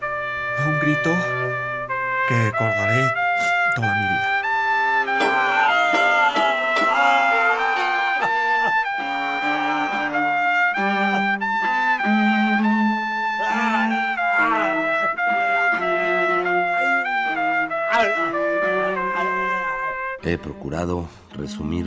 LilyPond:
\new Staff \with { instrumentName = "trumpet" } { \time 4/4 \tempo 4 = 95 d''2. c''4 | e''4 f''4 g''4 a''4 | g''4 f''4 e''4 f''4 | g''4 a''4 g''2 |
f''4 g''4 a''4 g''4 | a''2 g''8 f''8 e''4 | f''4 e''4 f''4 g''8 f''8 | e''4 d''4 c''2 | }